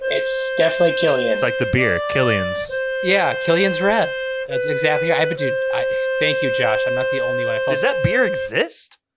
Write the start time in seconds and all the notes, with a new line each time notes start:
0.00 C5
1.77 D5
2.68 C5
4.49 B4
5.36 C5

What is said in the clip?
It's definitely Killian. It's like the beer, Killian's. Yeah, Killian's red. That's exactly right. I but dude, I thank you, Josh. I'm not the only one. I felt Does that beer exist?